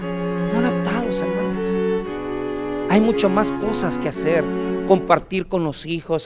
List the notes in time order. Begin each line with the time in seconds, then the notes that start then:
0.00 F3 C#4 G#4 C#5
1.01 F#3 F#4 B4
1.55 A4
2.04 B2 D4 G#4
3.10 C#3 C#4 F4
3.61 B3
4.11 F#3 A3 C#4 F#4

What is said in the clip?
No adaptados, hermanos. Hay mucho más cosas que hacer, compartir con los hijos,